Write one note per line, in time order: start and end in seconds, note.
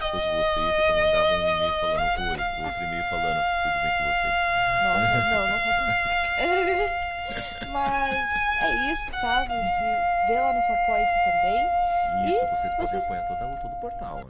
0.00 1.97 D#5
1.97 2.17 F5
2.17 2.36 F#5
2.38 7.90 F5
7.91 9.09 G#5
9.12 9.48 F#5
9.48 14.22 F5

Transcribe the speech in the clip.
se fosse vocês, eu mandava um e-mail falando oi, outro e-mail falando tudo bem com vocês. Nossa, não, não façam isso. Mas é isso, tá? Você vê lá no seu apoia-se também. Isso, E vocês podem vocês- apoiar todo, todo o portal.